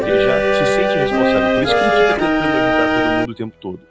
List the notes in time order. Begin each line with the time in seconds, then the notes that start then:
0.00 G3 G4 D5
0.07 B4
1.10 C4 C5 D#5
1.63 A#3 G#4 D5 F5
1.90 G#3
2.17 D#4 A#4 D#5 G5